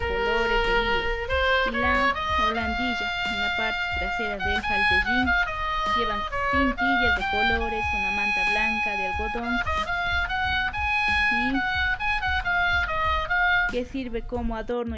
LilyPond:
\new Staff \with { instrumentName = "oboe" } { \time 4/4 \tempo 4 = 140 ais'2. c''4 | cis''4 dis''4 f''2~ | f''2~ f''16 fis''8 gis''4 fis''16~ | fis''16 f''8 dis''2 cis''4 f''16~ |
f''8. g''4 gis''2~ gis''16~ | gis''2 f''8 dis''8 f''4 | fis''4 gis''2 fis''4 | gis''8 fis''8 f''4 dis''4 f''4 | }